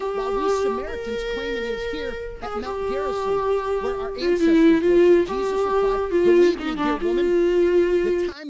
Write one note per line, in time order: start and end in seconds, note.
0.00 0.87 G4
0.87 2.40 A#4
2.42 2.64 G#4
2.65 4.18 G4
4.20 4.40 F4
4.40 4.81 E4
4.81 5.25 F4
5.28 6.10 G4
6.10 6.54 F4
6.59 6.76 D#4
6.76 6.98 D4
7.00 8.32 F4